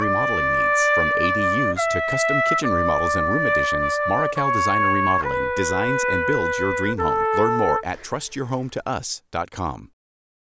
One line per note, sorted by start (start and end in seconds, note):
0.00 1.74 D5
1.76 2.63 E5
2.63 4.35 D5
4.35 5.22 C#5
5.24 6.97 B4
6.97 7.84 A4